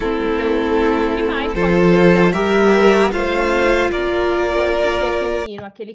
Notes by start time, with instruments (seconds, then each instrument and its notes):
0.00 cello A3, viola C4, violin E4 A4
1.54 cello F3, viola F4, violin A4 C5
2.32 cello G3, viola G4, violin A#4 E5
3.11 cello A3, viola F4, violin C5 F5
3.91 cello A#3, violin A#4 D5